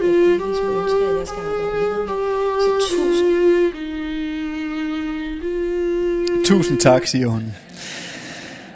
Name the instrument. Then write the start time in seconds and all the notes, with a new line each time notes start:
viola
0.00 F4
0.39 G4
1.27 G#4
2.07 G4
2.89 F4
3.73 D#4
5.41 F4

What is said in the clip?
at Gud ligesom ønsker, at jeg skal arbejde videre med. Så tusind Tusind tak, siger hun.